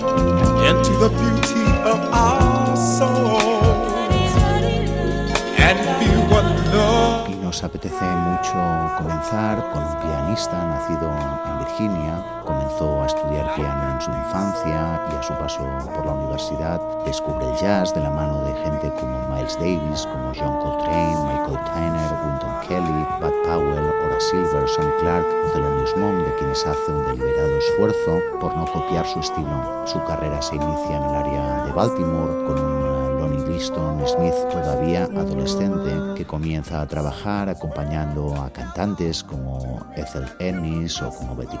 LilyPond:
\new Staff \with { instrumentName = "trombone" } { \time 4/4 \tempo 4 = 53 c'4 cis'4 fis'2 | gis'2. fis'4 | e'2. dis'4 | e'2 dis'2~ |
dis'2 d'4 e'4 | fis'8 gis'8 a'2. | ais'4 fis'4 e'4 d'4 | c'2 b4 g4 | }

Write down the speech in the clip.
into the beauty of our apetece mucho comenzar con un pianista nacido en Virginia. Comenzó a estudiar piano en su infancia y a su paso por la universidad descubre el jazz de la mano de gente como Miles Davis, como John Coltrane, Michael Tyner, Winton Kelly, Bud Powell, Ora Silver, Sonny Clark o Thelonious Monk, de quienes hace un deliberado esfuerzo por no copiar su estilo. Su carrera se inicia en el área de Baltimore con un eh, Lonnie Liston Smith todavía adolescente que comienza a trabajar acompañando a cantantes como Ethel Ennis o como Betty